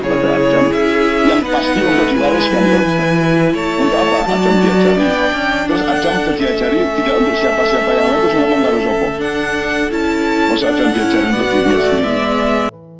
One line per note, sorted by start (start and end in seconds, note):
0.00 0.71 C#3
0.00 1.44 E4
0.00 1.41 G#4
0.00 0.72 C#5
0.72 1.41 C#4
0.72 1.43 E5
1.41 1.76 B3
1.41 2.13 D#4
1.41 3.52 B4
1.41 2.15 F#5
1.79 2.14 A3
2.13 2.50 G#3
2.13 4.25 E4
2.13 3.56 G#5
2.50 2.84 F#3
2.84 3.54 E3
3.53 4.24 A3
3.53 4.24 C#5
3.53 4.97 A5
4.26 4.96 F#3
4.26 4.96 F#4
4.26 5.68 D5
4.96 5.31 B3
4.96 6.39 D4
4.96 5.69 G5
5.32 5.66 C#4
5.66 6.36 D4
5.66 11.31 A4
5.66 6.39 F#5
6.38 9.20 A3
6.38 9.18 C#4
6.38 9.20 E5
9.18 9.89 D4
9.18 9.91 D4
9.18 9.91 F#5
9.90 10.60 C#4
9.90 10.61 E4
9.90 10.61 A5
10.60 10.96 D4
10.60 10.94 D4
10.60 12.02 F#5
10.94 11.29 C#4
10.94 11.29 E4
11.29 11.65 B3
11.29 12.01 F#4
11.29 12.69 D5
11.71 12.02 A3
12.01 12.69 G#3
12.01 12.69 B3
12.01 12.69 E5